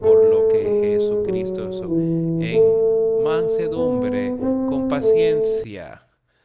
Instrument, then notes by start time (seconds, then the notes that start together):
tuba
0.01 A3
0.63 G#3
1.26 F#3
1.87 E3
2.52 A3
3.76 B3
4.41 C4
5.01 A3